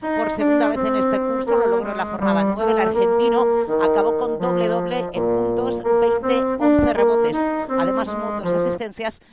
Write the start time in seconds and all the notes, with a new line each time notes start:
0.02 D#4
0.39 D4
0.75 C4
1.46 A#3
1.81 G#3
2.19 G3
2.58 A3
2.93 A#3
3.66 D#3
4.38 F3
5.13 A#2
5.83 A#3
6.22 C4
6.59 D4
6.95 A#3
7.31 D#4
7.68 C4
8.05 G#3
8.42 F3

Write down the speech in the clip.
por segunda vez en este curso, lo logró en la jornada 9. El argentino acabó con doble-doble en puntos, 20-11 rebotes. Además sumó dos asistencias,